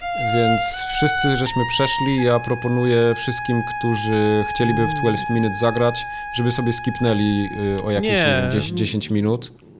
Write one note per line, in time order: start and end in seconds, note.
0.00 0.72 F5
0.72 1.45 F#5
1.45 2.18 A#5
2.18 8.66 G#5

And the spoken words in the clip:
Więc wszyscy żeśmy przeszli. Ja proponuję wszystkim, którzy chcieliby w 12 minutes zagrać, żeby sobie skipnęli y, o jakieś nie, 10, 10 minut.